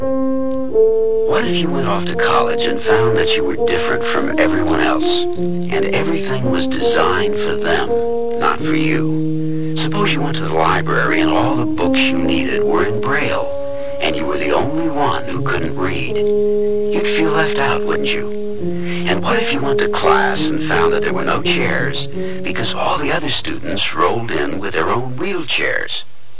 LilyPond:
\new Staff \with { instrumentName = "tuba" } { \time 4/4 \tempo 4 = 84 c'4 a4 f4 ais4 | a4 ais4 dis'4 f'8 f8 | g4 c'8 ais8 gis4 ais4 | dis2.~ dis8 dis'8~ |
dis'8 c'4 gis4 cis'4.~ | cis'4. cis4 gis4.~ | gis2 f4 ais8 gis8 | g8 dis8 gis8 fis8 f8 cis8 fis4 | }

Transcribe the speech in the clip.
What if you went off to college and found that you were different from everyone else, and everything was designed for them, not for you? Suppose you went to the library and all the books you needed were in Braille, and you were the only one who couldn't read. You'd feel left out, wouldn't you? And what if you went to class and found that there were no chairs because all the other students rolled in with their own wheelchairs?